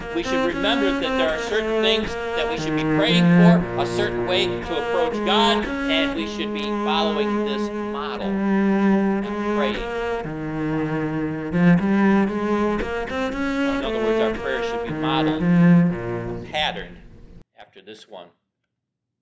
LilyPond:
\new Staff \with { instrumentName = "cello" } { \time 4/4 \tempo 4 = 117 ais8 c'8 cis'4 c'8 ais8 a4 | ais4 dis4 f4 ais,4~ | ais,4 ais4 gis4 cis'4 | gis1 |
g2 gis4 ais4 | dis2~ dis8 f8 g4 | gis4 ais8 c'8 cis'4 a4 | ais4 dis4 f4 ais,4 | }